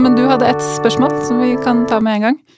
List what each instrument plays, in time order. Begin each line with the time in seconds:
0.00 tuba D3, trombone F#4, horn A4, trumpet D5
1.01 tuba D4
1.49 tuba C4, trombone E4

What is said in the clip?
Men du hadde et spørsmål som vi kan ta med en gang.